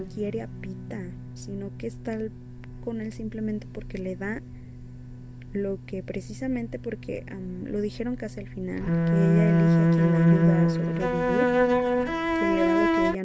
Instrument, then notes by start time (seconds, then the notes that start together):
cello
0.00 B2
8.86 E3
11.00 B3
12.06 E4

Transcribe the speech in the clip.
quiere a Pita, sino que está con él simplemente porque le da lo que precisamente porque lo dijeron casi al final, que ella elige a quien la ayuda a sobrevivir, quien le da lo que ella